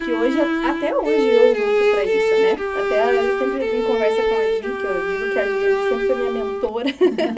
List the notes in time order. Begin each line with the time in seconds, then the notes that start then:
0.00 E4
1.05 A4
1.55 G#4
2.05 A4
2.57 G4
3.60 A4
4.62 G4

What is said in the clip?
que hoje, até hoje eu luto para isso, né? Até sempre em conversa com a Gi, que eu digo que a Gi sempre foi minha mentora,